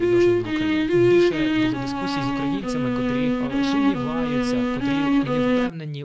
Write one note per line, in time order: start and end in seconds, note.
0.00 0.44 F4
0.45 0.88 D#4
0.88 1.31 F4
1.31 1.72 D#4
1.72 2.60 C#4
2.62 3.50 B3
3.50 3.93 C#4
3.94 4.80 B3
4.80 5.23 C#4
5.26 5.69 B3